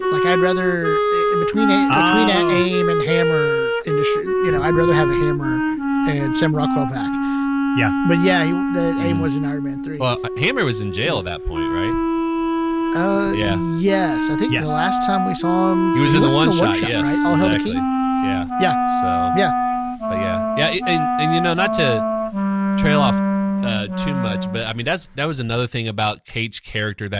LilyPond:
\new Staff \with { instrumentName = "clarinet" } { \time 4/4 \tempo 4 = 78 fis'4 gis'4 cis'8 dis'8 f'8 gis'8 | ais'4 gis'8 fis'8 f'4 dis'8 cis'8 | dis'8 c'8 cis'2.~ | cis'4 fis'2 e'4~ |
e'2 dis'4 b4 | e'2 d'4 c'4 | b2 a4 b4 | a4 g2 fis4 | }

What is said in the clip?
Like I'd rather between a, between Oh. AIM and Hammer industry. You know, I'd rather have a Hammer and Sam Rockwell back. Yeah. But yeah, he, the AIM was in Iron Man three. Well, Hammer was in jail at that point, right? Uh, yeah. Yes, I think Yes. the last time we saw him, He was in the one in shot, yes. right? All Hail the exactly. King. Yeah. Yeah. So, Yeah. but yeah. Yeah. And, and, you know, not to trail off uh, too much, but I mean, that's, that was another thing about Kate's character that